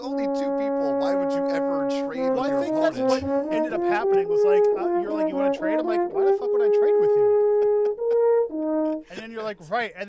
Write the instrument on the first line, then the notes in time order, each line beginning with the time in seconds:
horn
0.00 C#4
2.12 C4
2.38 C#4
2.65 D#4
2.94 C4
3.19 C#4
3.42 D#4
3.72 F4
3.99 G4
4.24 G#4
4.79 F4
5.08 D#4
5.30 C#4
5.59 D#4
5.83 F4
6.13 G4
6.37 G#4
7.97 A#4
8.49 D#4